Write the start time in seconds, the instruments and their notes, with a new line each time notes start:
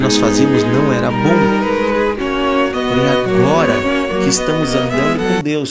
0.00 cello G#2, viola B3, violin D#4 G#4
0.57 cello G#3
1.07 cello G3, viola D#4, violin A#4
1.61 cello G#3, violin B4
1.92 violin G#4
2.17 cello A#3, viola C#4, violin F#4 C#5
2.72 viola B3, cello B3, violin D#5
3.24 cello F#3, viola A#3, violin C#5
3.55 cello G#3, viola B3
3.81 cello A#3, viola C#4
4.08 cello F#3, viola A#3
4.34 cello B3, viola B3, violin D#5
4.64 cello A#3
4.90 cello G#3, violin G#4 E5
5.17 cello F#3, violin A4 F#5